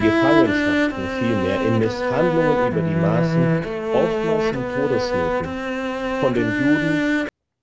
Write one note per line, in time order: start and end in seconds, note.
0.00 0.45 E4
0.45 0.90 D4
0.90 1.81 C4
1.84 2.71 B3
2.71 3.62 E3
3.64 4.54 A3
4.54 5.44 B3
5.44 6.35 C4
6.36 7.26 D4